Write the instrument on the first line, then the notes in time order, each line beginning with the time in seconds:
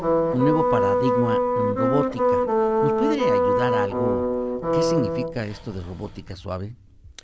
bassoon
0.00 E3
0.38 B3
1.74 C4
2.16 B3
2.45 A3
3.17 B3
3.89 B2
4.61 E3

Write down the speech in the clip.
un nuevo paradigma en robótica. ¿Nos puede ayudar a algo? ¿Qué significa esto de robótica suave?